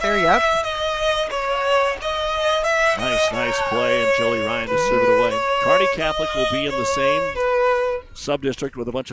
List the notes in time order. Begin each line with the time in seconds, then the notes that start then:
0.00 E5
0.63 D#5
1.30 C#5
2.01 D#5
2.63 E5
2.99 D#5
3.33 C#5
4.66 B4
5.30 C#5
6.00 D#5
6.69 C#5
7.35 B4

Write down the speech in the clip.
there. Yep. Nice, nice play, and Jolie Ryan to serve it away. Kearney Catholic will be in the same sub district with a bunch